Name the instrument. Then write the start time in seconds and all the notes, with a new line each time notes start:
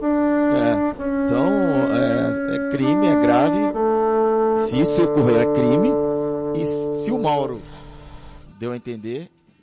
bassoon
0.00 D4
0.98 C#4
2.81 D4
3.73 A3
4.70 D3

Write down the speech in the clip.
É. Então, é, é crime, é grave. Se isso ocorrer, é crime. E se o Mauro deu a entender